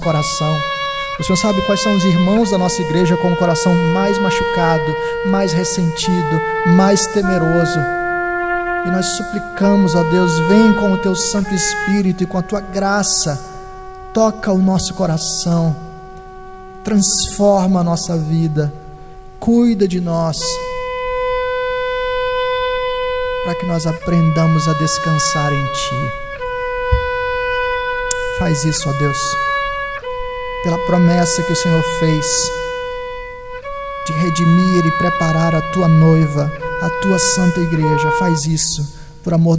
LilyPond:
\new Staff \with { instrumentName = "oboe" } { \time 4/4 \tempo 4 = 50 cis''4 c''4 ais'2~ | ais'4 a'4 f'2 | ais'4. gis'8 fis'2~ | fis'1~ |
fis'4 b'2. | cis''2 b'2 | cis''4 b'2. | cis''2~ cis''8 b'4 ais'8 | }